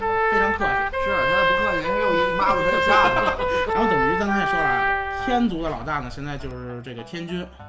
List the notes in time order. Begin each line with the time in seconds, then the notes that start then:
0.00 A4
0.59 G4
0.92 C5
1.83 B4
2.45 C5
3.37 B4
3.67 A4
4.26 G4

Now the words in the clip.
非常客气。是他再不客气，人家又一抹子他就下去了。然后等于刚才也说了，天族的老大呢，现在就是这个天君，